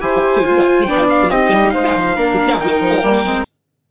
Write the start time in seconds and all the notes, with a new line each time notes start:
0.00 E4 G4 C5 G#5
0.43 F4
0.84 B3 D4 D5 G5
1.09 F5
1.29 C4 D#4 G4 D#5
1.52 G3
1.70 G#3 C5 F5
1.95 F3
2.15 A#3 D4 A#4
2.59 D#3 D#4 G5
2.80 F3
3.02 G3 A#3
3.25 G#3 C4